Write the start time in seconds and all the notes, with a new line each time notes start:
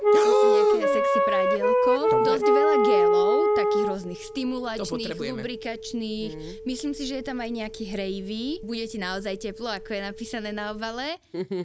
0.00 G#4
0.79 C#5
1.59 B4
1.99 A4
2.38 G#4
3.95 A4